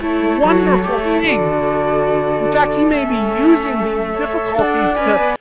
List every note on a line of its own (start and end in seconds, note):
0.00 0.41 A3
0.00 0.42 E4
0.00 4.13 A4
0.00 1.26 C#5
0.43 0.85 F#3
0.43 0.83 F#4
0.83 1.23 A3
0.83 1.03 G4
1.04 1.24 E4
1.23 2.88 D3
1.23 2.88 F#4
1.23 2.91 D5
2.88 4.54 A3
2.88 4.12 C#4
2.88 4.56 E5
4.13 4.96 A4
4.13 4.54 C#5
4.56 4.97 D4
4.56 5.36 D5
4.56 4.94 F#5
4.94 5.18 C#4
4.94 5.36 B4
4.94 5.35 G#5
5.18 5.36 B3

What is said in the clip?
wonderful things. In fact, He may be using these difficulties to,